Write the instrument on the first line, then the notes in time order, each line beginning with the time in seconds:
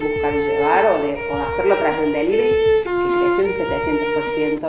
violin
0.00 A4
1.14 A#4
2.30 A4
2.85 F4
3.42 A#4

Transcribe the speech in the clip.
buscar y llevar o de, o de hacerlo tras del delivery que creció un 700%,